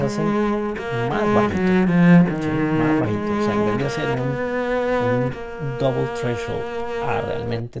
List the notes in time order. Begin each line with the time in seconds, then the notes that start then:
0.00 G#3
0.78 A#3
1.12 G#3
1.53 F#3
1.87 F3
2.29 D#3
3.04 G#3
3.81 A#3
4.17 B3
5.32 A#3